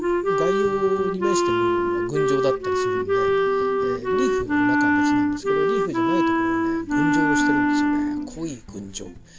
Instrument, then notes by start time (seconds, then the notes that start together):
clarinet
0.00 F4
0.23 G4
1.18 F4
2.11 G4
2.59 F#4
3.05 G4
4.01 F#4
4.45 D4
5.42 G4
5.90 E4
6.86 D4